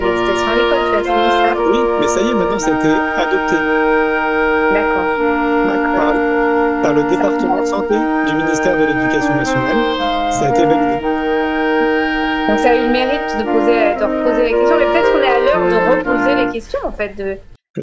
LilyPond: <<
  \new Staff \with { instrumentName = "flute" } { \time 4/4 \tempo 4 = 116 d''4. dis''8 f''4 d''4~ | d''4 g''2.~ | g''2 f''2~ | f''2.~ f''16 g''8.~ |
g''2.~ g''16 f''8.~ | f''4~ f''16 g''2~ g''8.~ | g''2 f''4 dis''4 | d''4 c''2 ais'4 | }
  \new Staff \with { instrumentName = "oboe" } { \time 4/4 ais'2 c''4 ais'4~ | ais'1~ | ais'1~ | ais'1~ |
ais'2~ ais'16 c''4.~ c''16~ | c''16 ais'2.~ ais'8.~ | ais'2.~ ais'8 a'8 | ais'2 a'4 f'4 | }
  \new Staff \with { instrumentName = "clarinet" } { \time 4/4 f'1~ | f'4 dis'2.~ | dis'2 d'2~ | d'2.~ d'16 dis'8.~ |
dis'1~ | dis'16 d'4 dis'2~ dis'8.~ | dis'2 f'4 dis'4 | f'4 g'4 f'8 dis'8 d'4 | }
  \new Staff \with { instrumentName = "bassoon" } { \time 4/4 ais,4 ais4 a4 ais4~ | ais4 dis'2 dis4~ | dis2 ais2~ | ais2.~ ais16 dis'8.~ |
dis'16 dis4 dis'8 d'8 c'8 ais8 gis8.~ | gis16 ais4 dis2~ dis8.~ | dis4 dis'4 d'4 c'4 | ais4 dis4 f4 ais,4 | }
>>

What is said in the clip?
méditation à l'école. Tu as suivi ça? Oui mais ça y est maintenant ça a été adopté. D'accord. Euh, par, le département de santé du ministère de l'Éducation nationale. Ça a été validé. Donc ça a eu le mérite de poser de reposer la question. Mais peut-être qu'on est à l'heure de reposer les questions en fait de,